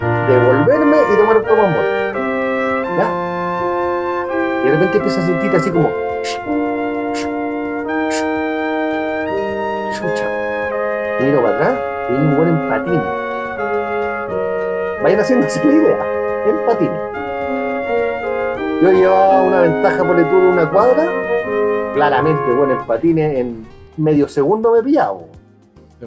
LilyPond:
<<
  \new Staff \with { instrumentName = "trumpet" } { \time 4/4 \tempo 4 = 84 ais'4 d''4 g''4 e''4 | a''2 g''4 e''4 | f''2. g''4~ | g''4 ais''4 gis''4 dis''4 |
f''2 fis''4 f''4 | dis''1 | f''2 g''4 gis''8 fis''8 | f''4 dis''2 cis''4 | }
  \new Staff \with { instrumentName = "horn" } { \time 4/4 f'4 ais'4 d''4 c''4~ | c''1~ | c''4 ais'2.~ | ais'2 c''2 |
cis''1~ | cis''4 c''2. | cis''4. c''8 ais'4 gis'4~ | gis'4 ais'4 gis'2 | }
  \new Staff \with { instrumentName = "trombone" } { \time 4/4 d'4 f'4 ais'4 g'4 | f'2 g'2 | f'2. dis'4~ | dis'2. gis'4~ |
gis'2 fis'4 gis'4 | ais'4 gis'2.~ | gis'4 ais'8 gis'8 g'8 f'8 dis'4 | cis'4. c'16 ais16 c'4 f'4 | }
  \new Staff \with { instrumentName = "tuba" } { \time 4/4 ais,4 ais8 a8 ais8 g8 c'4 | f4 f'4 e'4 c'4 | a4 d'2 dis'4~ | dis'4 g4 gis2 |
cis'4 c'4 ais4 gis4 | fis4 gis2. | cis'8 c'8 ais4 dis'8 cis'8 c'4 | cis'4 fis4 gis4 cis4 | }
>>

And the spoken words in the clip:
devolverme y tomar un Tomás Moro. ¿Ya? Y de repente empiezo a sentir así como. Chucha, weón. Miro para atrás y viene un buen en patines. Vayan haciéndose la idea. En patines. Yo llevaba una ventaja por el de una cuadra. Claramente, bueno, en patines, en medio segundo me pillaba.